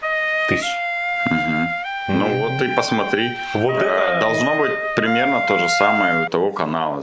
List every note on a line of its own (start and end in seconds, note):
0.02 0.61 D#5
0.61 1.83 F5
1.83 3.67 G5
3.68 5.05 D#5
5.05 6.28 F5